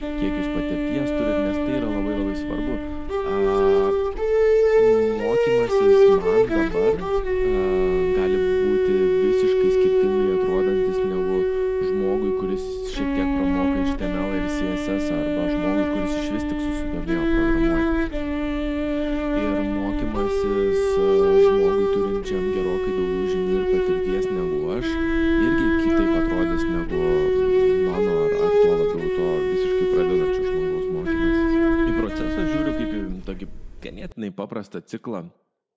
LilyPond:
\new Staff \with { instrumentName = "viola" } { \time 4/4 \tempo 4 = 58 d'2. g'4 | a'4 ais'8 g'8 a'16 e'16 a'16 g'16 fis'4~ | fis'1~ | fis'8 cis'4 d'2~ d'8~ |
d'8 e'4 d'2 g'8~ | g'4. fis'2~ fis'8 | e'2 fis'4 gis'4 | fis'2 e'4 dis'4 | }